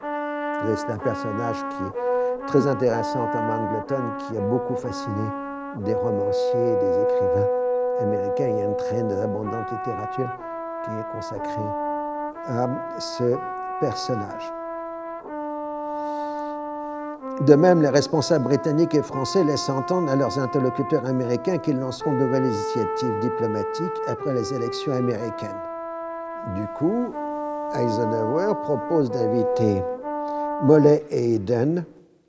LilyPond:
\new Staff \with { instrumentName = "trombone" } { \time 4/4 \tempo 4 = 62 d'4 cis'4 b8 cis'8 d'4 | cis'8 b8 cis'4 b2~ | b4.~ b16 fis'4 e'4 d'16~ | d'8. e'4 fis'4 e'4 d'16~ |
d'4.~ d'16 c'4 e'4 f'16~ | f'4.~ f'16 e'4 a'4~ a'16~ | a'4 g'4 e'2 | d'2 b4 d'4 | }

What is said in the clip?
C'est un personnage qui est très intéressant en Angleton, qui a beaucoup fasciné des romanciers, des écrivains américains. Il y a une très abondante littérature qui est consacrée à ce personnage. De même, les responsables britanniques et français laissent entendre à leurs interlocuteurs américains qu'ils lanceront de nouvelles initiatives diplomatiques après les élections américaines. Du coup, Eisenhower propose d'inviter Mollet et Eden